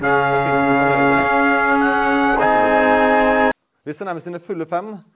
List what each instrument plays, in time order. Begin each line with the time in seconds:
0.00 cello C#3, trombone C#4, saxophone G#4, trumpet F5
1.22 cello C#4
1.79 trumpet F#5
2.38 cello C4, trombone D#4, trumpet G#5